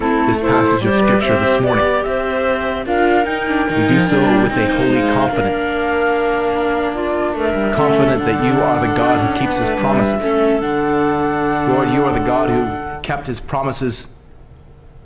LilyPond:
<<
  \new Staff \with { instrumentName = "flute" } { \time 4/4 \tempo 4 = 147 a'4 c''4 d''4 e''4 | d''4 e''2 f''4 | g''1 | f''1~ |
f''4 d''4 e''2 | fis''1 | e''2 fis''2~ | fis''1 | }
  \new Staff \with { instrumentName = "clarinet" } { \time 4/4 e'4 a'4 c''8 b'8 c''4 | d''4 c''2 ais'4~ | ais'2. c''4~ | c''4 ais'2.~ |
ais'4 f'4 ais'4 a'4~ | a'2. b'4~ | b'4 a'2.~ | a'1 | }
  \new Staff \with { instrumentName = "viola" } { \time 4/4 c'4 e'4 g'2~ | g'2. f'4 | dis'8 d'8 dis'4 d'4 dis'4~ | dis'4 d'2.~ |
d'2. cis'4 | d'1~ | d'4 cis'4 d'2~ | d'1 | }
  \new Staff \with { instrumentName = "cello" } { \time 4/4 a2 g4 c'4 | b4 c'2 d'4 | dis'4 dis8 f8 g4 c'8 ais8 | gis4 ais2.~ |
ais2 a8 g8 a4 | d2 d'8 cis'8 b8 a8 | g4 a4 d2~ | d1 | }
>>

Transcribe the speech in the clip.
this passage of Scripture this morning, we do so with a holy confidence. Confident that you are the God who keeps his promises. Lord, you are the God who kept his promises